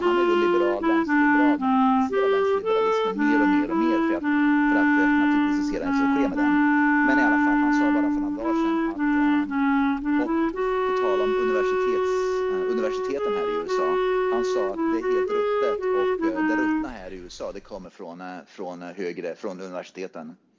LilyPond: \new Staff \with { instrumentName = "clarinet" } { \time 4/4 \tempo 4 = 114 f'4. e'8 d'4 c'4 | g'4 a'4 d'4 e'4 | d'2. cis'4 | d'1 |
e'4 d'4 cis'4 d'8 e'8 | fis'1~ | fis'4 gis'4 fis'2 | e'8 fis'8 gis'4 fis'8. e'16 dis'4 | }